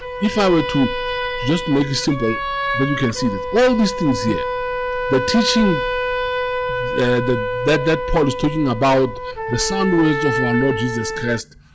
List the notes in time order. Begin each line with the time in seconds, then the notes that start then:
0.00 B4
2.08 C#5
3.14 B4
9.36 A4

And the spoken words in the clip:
if I were to to just make it simple, that you can see that all these things here, the teaching uh, that, that that Paul is talking about the sound words of our Lord Jesus Christ